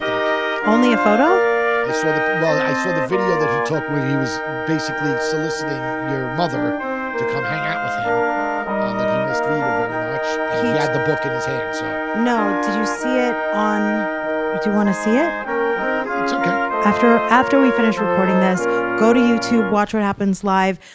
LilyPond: <<
  \new Staff \with { instrumentName = "clarinet" } { \time 4/4 \tempo 4 = 97 dis''4 f''2 g''4 | a''4 ais''8 gis''8 g''2~ | g''1 | f''2 dis''4 f''4 |
g''1 | gis''4 g''2. | gis''4 g''4 f''4 dis''4 | cis''4 c''4 ais'2 | }
  \new Staff \with { instrumentName = "trumpet" } { \time 4/4 ais'4. c''8 d''4 dis''4~ | dis''4 d''4 ais'2~ | ais'2. c''4~ | c''4 ais'2.~ |
ais'1~ | ais'1 | c''4 ais'4 gis'8 ais'8 c''4 | ais'4 a'4 f'2 | }
  \new Staff \with { instrumentName = "trombone" } { \time 4/4 g'4 f'4 ais'2 | c''4 f'4 dis'2~ | dis'1~ | dis'4 d'4 dis'4. d'8 |
dis'1 | f'4 dis'2.~ | dis'4 cis'8 dis'8 f'2~ | f'4. dis'8 cis'2 | }
  \new Staff \with { instrumentName = "bassoon" } { \time 4/4 dis'4 d'4 ais4 dis'4 | c'4 ais4 dis'2 | dis4 dis'4. d'8 c'8 ais8 | gis4 ais8 gis8 g4 ais4 |
dis2. dis'4 | d'4 dis'2 dis4 | gis4 ais8 c'8 cis'4 a4 | ais4 f4 ais,2 | }
>>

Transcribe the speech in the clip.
Thank you. Only a photo? I saw the well. I saw the video that he took where he was basically soliciting your mother to come hang out with him. Uh, that he missed Vida very much, and he, He- had the book in his hand. So No. Did you see it on? Do you want to see it? Mm, it's okay. after after we finish recording this go to youtube watch what happens live